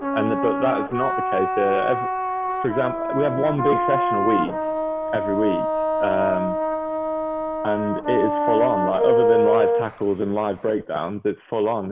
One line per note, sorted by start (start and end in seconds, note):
0.00 0.90 C#4
0.90 2.68 F#4
2.68 3.57 E4
3.57 4.47 F4
4.48 8.03 D#4
8.03 8.93 D4
8.96 9.86 A#3